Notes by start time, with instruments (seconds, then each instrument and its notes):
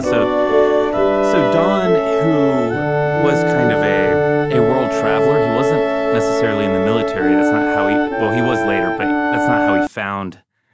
0.00 tuba B3, horn D4, violin F#4, clarinet D5
0.49 tuba A3
0.92 tuba G3, violin B4, clarinet E5
1.82 tuba A3, horn C#4, violin A4
2.69 tuba D3, horn D4, clarinet F#5
3.15 tuba E3
3.61 tuba F#3
4.06 tuba D3
4.48 tuba A3, horn C#4, clarinet E5
7.18 tuba D4, horn D4, clarinet F#5
8.08 tuba C#4, horn E4, clarinet G5
8.98 horn D4, tuba D4, clarinet F#5